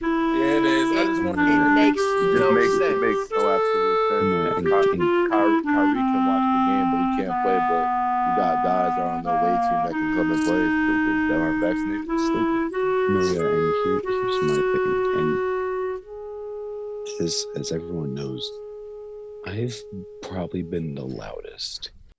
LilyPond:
\new Staff \with { instrumentName = "clarinet" } { \time 4/4 \tempo 4 = 91 e'2 d'4 g'4~ | g'4 a'2 g'8 f'8 | e'8 d'8 c'2 b4~ | b2 ais4 dis'4~ |
dis'2~ dis'16 e'4 fis'8.~ | fis'16 gis'4 fis'2~ fis'8.~ | fis'16 gis'2.~ gis'8.~ | gis'1 | }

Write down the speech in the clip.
Yeah, it is. It, I just wanted. It makes it no makes, sense. It makes no absolute sense. No, and, Ky- Kyrie, Kyrie can watch the game, but he can't play. But you got guys that are on the away team that can come and play. It's stupid. That aren't vaccinated. It's stupid. No, yeah, and here here's my thing. And as as everyone knows, I've probably been the loudest